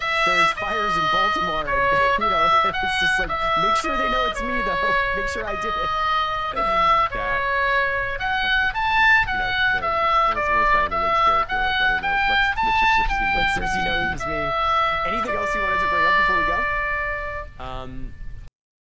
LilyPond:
\new Staff \with { instrumentName = "oboe" } { \time 4/4 \tempo 4 = 110 e''4 dis''2 cis''4 | e''4 fis''4 e''4 dis''4 | cis''2 dis''2 | e''4 cis''2 fis''4 |
a''4 fis''4 e''4 d''4 | e''4 fis''4 g''4 a''4 | g''4 fis''4 e''2 | d''1 | }